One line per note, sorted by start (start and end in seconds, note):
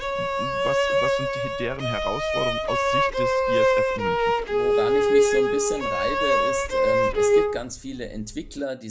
0.00 1.78 C#5
1.80 2.67 D#5
2.67 3.12 C#5
3.13 3.98 C5
3.98 4.42 A#4
4.47 5.79 G#4
5.79 6.68 C#5
6.69 7.14 C5
7.14 7.58 G#4